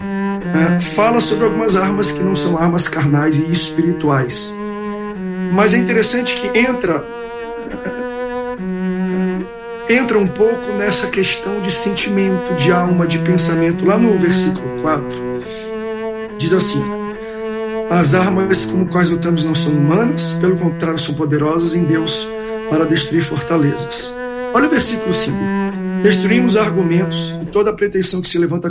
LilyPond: \new Staff \with { instrumentName = "cello" } { \time 4/4 \tempo 4 = 70 g8 f8 dis4 d4 dis4~ | dis4 gis4 fis4 b4 | ais4 b4 fis4 ais4 | b4 ais4 b4 e4 |
fis4 b,4 a4 gis4 | a4 a,4 e2~ | e4 a2 ais4 | b4 a8 g8 fis4 e4 | }